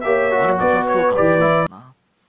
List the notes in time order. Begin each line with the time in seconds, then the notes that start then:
0.00 A#3 G4 C#5 E5
0.31 F#4
0.59 B3 B4 D5
0.87 C#5
1.14 E3 G4 D5
1.40 E4